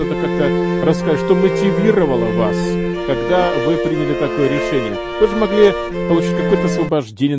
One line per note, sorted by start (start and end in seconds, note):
0.00 1.45 F3
0.00 0.97 F4
0.00 0.96 A4
0.00 2.93 C5
0.99 1.98 G4
0.99 1.97 A#4
1.48 1.97 E3
1.98 2.95 F3
1.98 6.37 F4
1.98 2.95 A4
2.93 3.93 A#3
2.93 3.92 A#4
2.93 3.91 D5
3.92 4.91 A3
3.92 4.91 C5
3.92 4.92 D#5
4.92 5.90 A#3
4.92 5.92 A#4
4.92 5.91 D5
5.90 6.88 F3
5.90 6.89 A4
5.90 6.89 C5
6.37 6.86 D#4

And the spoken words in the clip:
это как-то рассказать, что мотивировало вас, когда вы приняли такое решение? Вы же могли получить какое-то освобождение,